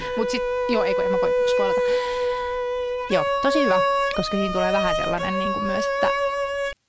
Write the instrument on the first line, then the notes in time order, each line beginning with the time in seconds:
violin
0.00 B4
3.10 C#5
4.13 D#5
5.18 C#5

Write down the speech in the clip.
Mutta sitten, joo, ei kun en mä voi spoilata. Joo, tosi hyvä, koska siinä tulee vähän sellainen niin kuin myös, että